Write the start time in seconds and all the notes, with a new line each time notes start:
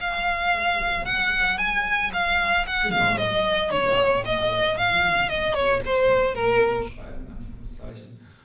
0.00 F5
1.05 F#5
1.57 G#5
2.13 F5
2.66 F#5
2.91 F5
3.17 D#5
3.70 C#5
4.25 D#5
4.77 F5
5.29 D#5
5.54 C#5
5.85 C5
6.34 A#4